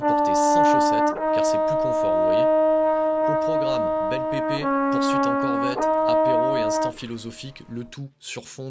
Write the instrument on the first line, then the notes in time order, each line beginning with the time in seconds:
trombone
0.00 D4
1.16 D#4
4.60 C#4
5.78 D#4